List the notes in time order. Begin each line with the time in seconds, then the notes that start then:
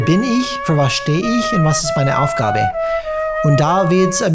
0.00 C#5
1.21 D#5
1.83 E5
2.41 F#5
2.72 E5
3.02 D#5
3.64 C#5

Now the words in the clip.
bin ich? Für was stehe ich? Und was ist meine Aufgabe? Und da wird es ein